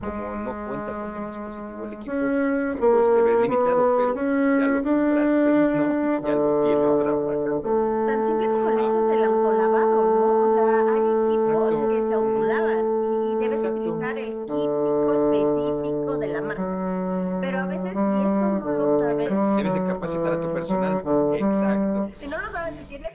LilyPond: \new Staff \with { instrumentName = "bassoon" } { \time 4/4 \tempo 4 = 87 gis2. cis'4 | ais4 b4 cis'4 d'4~ | d'4 d2 a4~ | a1~ |
a1~ | a4 d2. | fis2 g4 d4 | g8 fis8 e4 fis8 d8 g4 | }